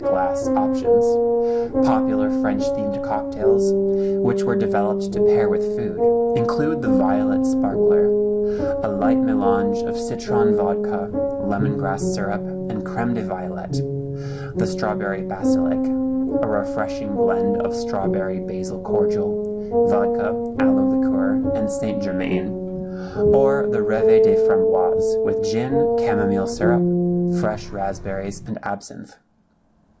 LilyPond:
\new Staff \with { instrumentName = "tuba" } { \time 4/4 \tempo 4 = 70 cis'8 c'8 ais4 c'4 cis'4 | g2 gis4 ais4 | c'4 gis4 cis'8 c'8 ais4 | gis4 cis'8 cis8 fis2 |
cis4 fis4 c'4 cis'4 | ais4 fis4 gis4 ais4 | c'4 cis'4 fis4 gis4 | a2 ais4 f4 | }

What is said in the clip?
glass options, popular French themed cocktails, which were developed to pair with food, include the Violet Sparkler, a light melange of citron vodka, lemongrass syrup, and creme de violet, the Strawberry Basilic, a refreshing blend of strawberry basil cordial, vodka, aloe liqueur, and Saint Germain, or the Rêve des Framboises with gin, chamomile syrup, fresh raspberries, and absinthe.